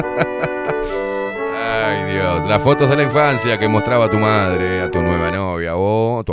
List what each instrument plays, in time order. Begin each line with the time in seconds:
0.00 tuba B3, trombone D4, horn F#4, trumpet B4
0.65 tuba A3
0.88 tuba G3, horn B4, trumpet E5
1.32 tuba A3, trombone C#4, horn A4
1.77 tuba D3, trombone D4, trumpet F#5
2.68 tuba D4, trombone F#4, trumpet D5
3.12 tuba C#4, trombone E4, trumpet E5
3.54 trombone D4, tuba D4, trumpet F#5
4.01 tuba A3, trombone C#4, trumpet E5
4.25 horn G4
4.46 tuba A#3, horn F#4, trumpet F#5
4.92 tuba B3, trombone D4, trumpet D5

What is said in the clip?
Ay, Dios. Las fotos de la infancia que mostraba tu madre, a tu nueva novia o tu